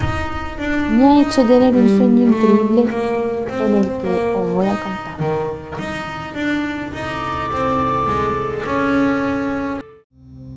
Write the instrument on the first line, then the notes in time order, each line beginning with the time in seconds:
double bass
0.00 D#4
0.58 D4
1.15 D#4
1.73 G3
2.31 A3
2.90 A#3
3.48 C4
4.04 A#3
4.61 D#4
5.19 D#3
5.78 D#4
6.34 D4
6.93 D#4
7.51 C4
8.06 G#3
8.65 C#4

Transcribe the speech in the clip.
me ha hecho tener un sueño increíble en el que os voy a contar.